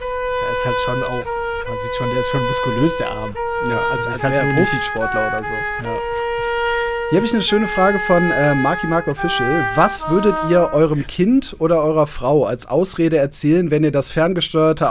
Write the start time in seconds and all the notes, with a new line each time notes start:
0.00 B4
1.25 A#4
1.64 B4
3.34 A#4
4.18 G#4
5.00 F#4
5.41 G#4
5.84 A#4
7.47 G#4
9.16 G4
9.98 D#4